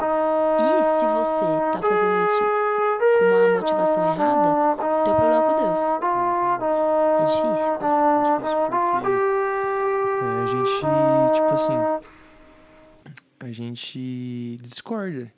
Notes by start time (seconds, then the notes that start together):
0.00 D#4
1.82 G#4
3.00 A#4
3.60 D#4
4.16 D4
4.81 D#4
6.01 F4
6.60 D#4
7.81 D4
8.42 D#4
8.71 F4
9.03 G4
10.82 D#4